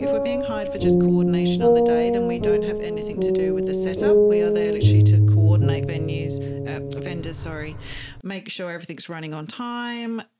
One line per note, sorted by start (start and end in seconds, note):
0.00 0.80 C#4
0.81 1.59 F3
1.59 2.39 A#3
2.40 3.16 G#3
3.16 3.96 F#3
3.99 4.79 G#3
4.81 5.60 G#2
5.60 7.20 C#3